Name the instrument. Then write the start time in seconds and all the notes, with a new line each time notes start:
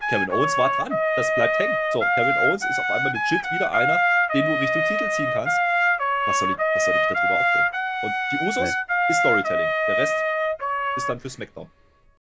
trumpet
0.00 G#5
0.30 C#5
0.90 D#5
1.99 F5
2.61 F#5
3.14 G#5
3.43 F#5
3.72 F5
4.29 D#5
5.44 F5
5.99 C#5
6.58 D#5
7.14 F5
7.72 F#5
8.88 F5
9.44 D#5
10.59 C#5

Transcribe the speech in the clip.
Kevin Owens war dran. Das bleibt hängen. So, Kevin Owens ist auf einmal legit wieder einer, den du Richtung Titel ziehen kannst. Was soll ich, was soll ich mich darüber aufregen? Und die Usos nee. ist Storytelling. Der Rest ist dann für SmackDown.